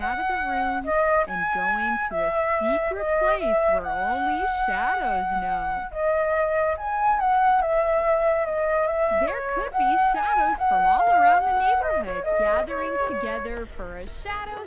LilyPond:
\new Staff \with { instrumentName = "flute" } { \time 4/4 \tempo 4 = 142 fis''2 dis''4 gis''4~ | gis''4 e''2 dis''4 | e''4 fis''2.~ | fis''2 dis''2 |
gis''4 fis''4 e''2 | dis''4 e''4 cis''4 fis''4 | gis''4 fis''4 f''4 fis''4 | dis''8 cis''8 dis''4 cis''2 | }